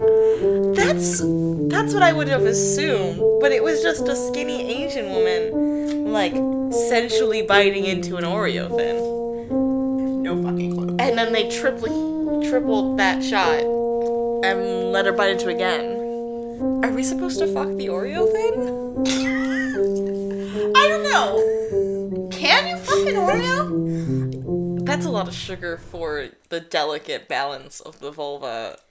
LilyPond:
\new Staff \with { instrumentName = "tuba" } { \time 4/4 \tempo 4 = 76 a8 g8 f8 e8 d4 g4 | a4 b4 cis'8 a8 d'4 | c'8 ais8 a8 g8 f4 ais4 | c'4 f4 ais4 dis'8 d'8 |
c'4 ais2.~ | ais4 c'4 g4 a8 b8 | c'4 g4 gis4 a8 g8 | fis4 g8 f8 e8 c8 f4 | }